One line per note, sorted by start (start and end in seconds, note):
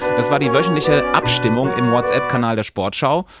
0.00 0.41 B3
0.00 0.40 D4
0.00 1.60 F#4
0.00 0.40 B4
0.41 0.81 A#3
0.41 0.81 C#4
0.41 0.83 C#5
0.81 1.22 B3
0.81 1.00 B3
0.81 1.21 D5
1.00 1.20 C#4
1.20 1.61 B2
1.20 1.60 D4
1.20 1.62 B4
1.60 2.02 F#3
1.60 2.41 F#4
1.60 2.00 A#4
1.60 2.01 C#5
2.00 2.41 B3
2.00 2.41 B4
2.00 2.41 D5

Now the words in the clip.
Das war die wöchentliche Abstimmung im WhatsApp-Kanal der Sportschau.